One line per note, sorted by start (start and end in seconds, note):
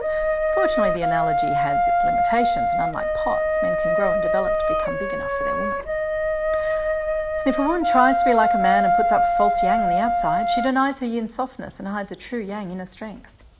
0.00 0.97 D#5
1.00 2.93 F5
2.93 4.85 D#5
4.85 5.82 C#5
5.85 7.77 D#5
7.77 10.68 F5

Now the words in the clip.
Fortunately, the analogy has its limitations, and unlike pots, men can grow and develop to become big enough for their woman. And if a woman tries to be like a man and puts up false yang on the outside, she denies her yin softness and hides a true yang inner strength.